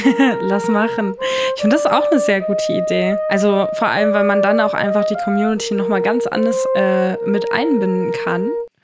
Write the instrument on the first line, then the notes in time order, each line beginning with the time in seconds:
horn
0.00 A#4
1.18 C5
1.59 D5
2.39 D#5
3.95 D5
4.74 D#5
5.14 F5
5.55 A#4
6.32 C5
7.10 A#4